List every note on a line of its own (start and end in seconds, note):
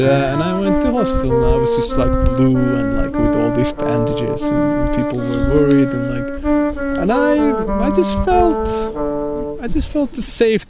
0.00 0.30 F4
0.30 0.62 E4
0.63 0.94 D4
0.95 1.26 C4
1.28 1.87 A#3
1.87 2.50 C4
2.53 3.11 C#4
3.11 3.74 D4
3.75 4.38 D3
4.39 5.15 D4
5.15 6.40 C#4
6.42 6.73 D4
6.74 7.06 C#4
7.08 7.36 B3
7.36 7.65 A3
7.65 8.28 G3
8.28 8.90 A3
8.93 9.56 D3